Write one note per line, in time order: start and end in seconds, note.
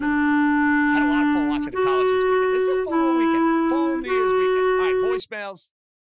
0.00 1.70 D4
1.72 2.87 F#4
2.87 4.03 E4
4.05 5.20 F#4